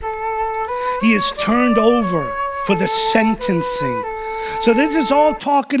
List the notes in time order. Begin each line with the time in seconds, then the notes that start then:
0.02 A4
0.67 B4
1.00 C#5
1.37 D5
2.01 C#5
2.68 A4
3.39 B4
4.03 A4